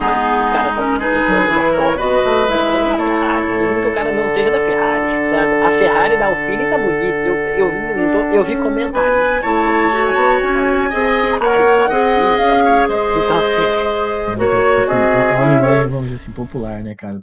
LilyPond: <<
  \new Staff \with { instrumentName = "flute" } { \time 4/4 \tempo 4 = 121 gis'4. ais'8 b'4. cis''8 | dis''4 e''4 cis''2 | fis''1~ | fis''1~ |
fis''2 gis''4 a''4~ | a''16 gis''16 a''8 gis''2 fis''4~ | fis''4 f''4 dis''2~ | dis''4 cis''4 dis''4 e''4 | }
  \new Staff \with { instrumentName = "oboe" } { \time 4/4 dis'2 gis'4. ais'8 | b'2 a'2~ | a'1~ | a'1~ |
a'2 b'4 cis''4~ | cis''2 dis''4 cis''4 | dis''4. cis''8 c''2~ | c''4 cis''4 gis'4. cis''8 | }
  \new Staff \with { instrumentName = "clarinet" } { \time 4/4 b4. cis'8 dis'4 e'4 | fis'4 e'2. | d'1~ | d'1~ |
d'2. e'4 | fis'2 gis'4 ais'4 | gis'1~ | gis'4 fis'2 e'8 a'8 | }
  \new Staff \with { instrumentName = "bassoon" } { \time 4/4 gis2~ gis8 fis8 e4 | b8 a8 gis4 a4 a,4 | d1~ | d1 |
d'4 cis'4 b4 a4~ | a8 b8 cis'4 c'4 ais4 | c'4 cis'4 gis2~ | gis4 ais4 c'4 cis'4 | }
>>